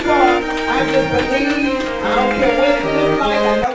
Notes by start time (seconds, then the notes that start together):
0.00 D4 F4 A#4 F5
0.41 D#4 G5
0.79 D#3
1.22 D#4
1.42 D4
1.62 C4 C5
1.83 A#3
2.02 G#3 F5
2.42 A#3 D4 A#4
2.82 D#3 G4 D#5
3.21 G#3 G#4
3.28 C5